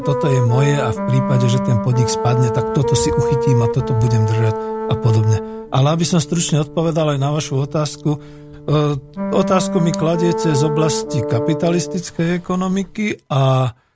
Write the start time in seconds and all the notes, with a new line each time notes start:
0.00 B3
0.46 A3
0.94 G3
1.90 A3
2.81 A#3
3.77 A3
5.64 D3
9.15 G3
10.11 A3
11.04 D3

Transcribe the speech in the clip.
toto je moje a v prípade, že ten podnik spadne, tak toto si uchytím a toto budem držať a podobne. Ale aby som stručne odpovedal aj na vašu otázku, e, otázku mi kladiete z oblasti kapitalistickej ekonomiky a